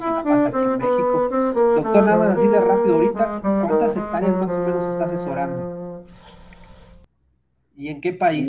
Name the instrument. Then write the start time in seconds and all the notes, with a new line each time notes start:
bassoon
0.00 E4
0.24 D4
0.52 C4
0.79 B3
1.30 C4
1.54 A#3
1.83 A3
2.09 F3
2.34 A#3
3.13 G#3
3.43 G3
3.67 D#3
3.94 G#3
4.20 F#3
4.45 F3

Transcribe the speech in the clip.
se la pasa aquí en México. Doctor, nada más así de rápido, ahorita, ¿cuántas hectáreas más o menos está asesorando? ¿Y en qué país?